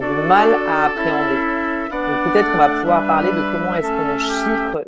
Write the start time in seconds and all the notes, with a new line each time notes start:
0.00 D4 F#4 A4 D5
0.93 C#4 E4 E5
1.89 B3 D4 D5 F#5
2.39 A3
2.84 G3 B4 E5
3.81 A3 C#4 A4
4.28 G4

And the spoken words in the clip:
du mal à appréhender. Donc peut-être qu'on va pouvoir parler de comment est-ce qu'on chiffre